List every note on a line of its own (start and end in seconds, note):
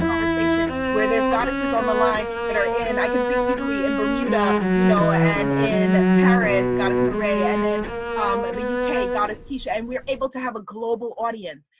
0.00 0.68 E4
0.68 1.40 C4
1.42 1.78 C#4
1.78 2.14 B3
2.15 2.86 A#3
2.86 3.57 B3
3.57 4.27 C#4
4.27 4.61 G#3
4.61 4.96 F#3
4.99 5.34 E3
5.34 5.69 C#3
5.69 6.41 F#3
6.44 7.11 B2
7.11 7.83 G#3
7.87 8.54 A#3
8.54 9.25 B3